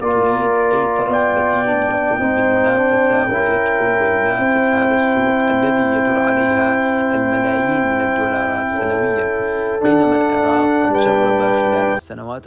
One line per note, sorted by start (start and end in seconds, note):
0.00 1.08 A#3
0.00 1.65 F4
0.00 1.09 A#4
0.00 1.09 D5
1.08 2.17 B3
1.08 2.18 D5
1.08 9.83 G5
1.65 2.19 D4
2.19 3.28 C4
2.19 2.74 D#4
2.19 3.28 C5
2.74 3.29 D4
3.28 4.37 C#4
3.28 9.81 E4
3.28 4.37 A#4
4.37 8.73 C4
4.37 8.74 C5
8.73 9.80 C#4
8.73 10.91 A4
9.80 10.89 D4
9.80 11.99 D4
9.80 10.92 F#5
10.89 11.98 G3
10.89 11.99 B4
10.89 11.99 G5